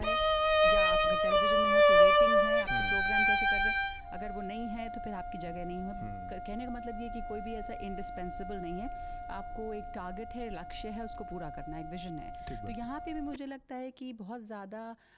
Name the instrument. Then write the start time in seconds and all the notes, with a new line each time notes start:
violin
0.03 D#5
1.31 D5
2.66 G5
3.99 F5